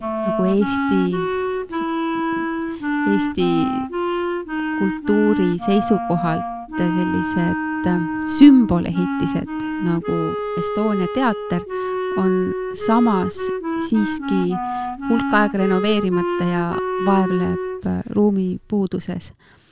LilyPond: \new Staff \with { instrumentName = "clarinet" } { \time 4/4 \tempo 4 = 108 a4 cis'4 fis'4 e'4~ | e'4 d'4 c'4 f'4 | dis'4 d'4 ais2 | dis'1 |
cis'4 dis'4 gis'2~ | gis'4 fis'2 gis'4 | fis'8 e'8 dis'8 cis'8 b4 cis'4 | gis'4 f'4 fis'2 | }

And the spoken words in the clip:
nagu Eesti, Eesti kultuuri seisukohalt sellised äh, sümbolehitised nagu Estonia teater on samas siiski hulk aega renoveerimata ja vaevleb äh, ruumipuuduses.